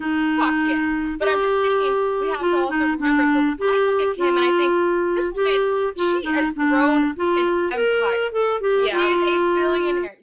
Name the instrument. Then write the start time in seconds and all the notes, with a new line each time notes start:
clarinet
0.00 D#4
1.20 G4
2.39 F4
2.67 D#4
2.97 D4
3.58 G4
4.16 F4
5.34 G4
5.96 F4
6.22 D#4
6.55 D4
7.16 F4
7.73 A#4
8.32 A4
8.60 G4
8.91 F4